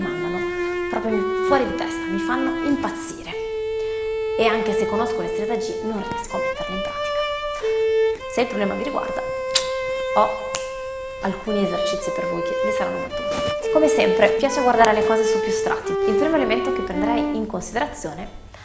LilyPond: \new Staff \with { instrumentName = "violin" } { \time 4/4 \tempo 4 = 110 f'2 fis'4 e'4~ | e'2 a'2~ | a'2. ais'8 c''8 | d''2 a'4 c''4~ |
c''1~ | c''4 d''4 c''2 | d''4 a'4. b'8 a'4~ | a'4 g'4 fis'4 d'4 | }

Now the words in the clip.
mandano proprio fuori di testa, mi fanno impazzire. E anche se conosco le strategie non riesco a metterle in pratica. Se il problema vi riguarda, ho alcuni esercizi per voi che vi saranno molto utili. Come sempre, piace guardare le cose su più strati. Il primo elemento che prenderei in considerazione